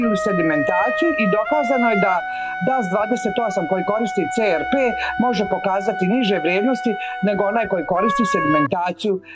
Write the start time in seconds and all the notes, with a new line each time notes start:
0.00 D#5
1.45 F5
2.16 F#5
7.95 C#5